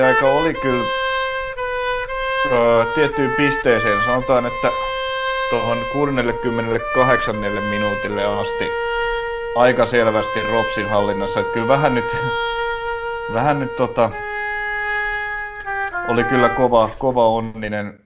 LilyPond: \new Staff \with { instrumentName = "oboe" } { \time 4/4 \tempo 4 = 115 a'8 b'8 c''2 b'4 | c''4 ais'4 a'4 d''4 | c''1 | ais'4 d''4 c''4. ais'8~ |
ais'2. c''4~ | c''4 ais'2.~ | ais'2. gis'4~ | gis'2 g'8 f'8 g'4 | }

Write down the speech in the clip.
aika oli kyllä uh, tiettyyn pisteeseen. Sanotaan, että tuohon 68 minuutille asti aika selvästi Ropsin hallinnassa. Että kyllä vähän nyt, vähän nyt tota, oli kyllä kova, kova onninen